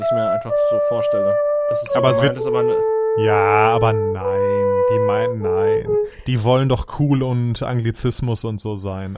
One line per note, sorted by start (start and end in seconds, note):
0.00 0.47 E5
0.48 1.87 D5
1.87 2.34 C#5
2.36 4.20 A4
4.20 5.37 B4
5.40 5.85 A4
5.85 6.08 G#4